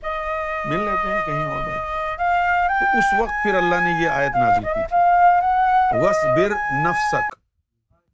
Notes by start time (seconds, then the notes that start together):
0.02 D#5
2.18 F5
2.68 G5
3.25 G#5
4.33 F5
4.62 D#5
4.73 E5
4.90 F5
5.41 F#5
5.92 D#5
6.50 G#5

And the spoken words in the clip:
مل لیتے ہیں کہیں اور بیٹھ کے۔ تو اس وقت پھر اللہ نے یہ آیت نازل کی تھی۔ وس بر نفسک،